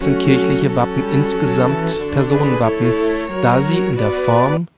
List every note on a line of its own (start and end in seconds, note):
0.00 0.98 F#3
0.00 0.68 A3
0.00 0.65 C#4
0.00 0.65 F#4
0.65 1.99 C#4
0.65 2.30 F#4
0.65 2.30 A4
0.98 1.31 G3
1.34 1.66 F#3
1.66 1.96 E3
1.96 2.62 D3
1.96 2.63 D4
2.30 2.64 G#4
2.30 2.62 B4
2.63 3.28 A3
2.63 3.29 E4
2.63 3.29 A4
2.63 3.95 C#5
3.28 3.94 F#3
3.28 4.57 F#4
3.28 3.95 A#4
3.95 4.57 B3
3.95 4.57 B4
3.95 4.57 D5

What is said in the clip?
sind kirchliche Wappen insgesamt Personenwappen, da sie in der Form